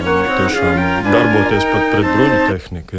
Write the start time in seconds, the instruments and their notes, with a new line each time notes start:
0.00 bassoon A#3, cello C#4, violin C#5, trumpet F#5
0.27 bassoon C4, cello D#4
0.51 bassoon C#4, cello F4, violin G#4, trumpet F5
0.76 violin A#4, trumpet G5
1.02 bassoon D4, violin B4, trumpet G#5
1.29 violin A#4
1.50 bassoon D#4, cello D#4, trumpet G5
2.02 bassoon C4, violin C5, trumpet A5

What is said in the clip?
tiešām darboties pat pret bruņu tehniku.